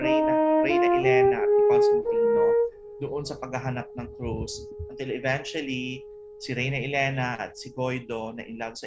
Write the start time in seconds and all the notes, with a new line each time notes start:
0.01 D#4
0.68 F4
1.01 G4
1.35 G#4
2.05 A#4
2.72 G#4